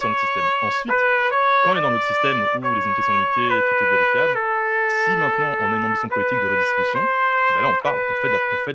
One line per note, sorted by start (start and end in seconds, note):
0.00 0.86 C#5
0.89 1.30 B4
1.30 1.74 C#5
1.74 2.61 D5
2.62 3.49 C#5
3.49 4.34 B4
4.34 6.08 A4
6.10 6.94 B4
6.94 7.81 C5
7.84 8.68 B4